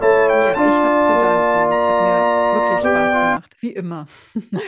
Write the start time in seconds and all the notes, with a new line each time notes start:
0.00 A3 E4 C#5 A5
0.29 G5
0.54 D4 F4 D5 A5
1.12 A#3
1.70 A#5
2.82 B3 G4 G5
3.13 F4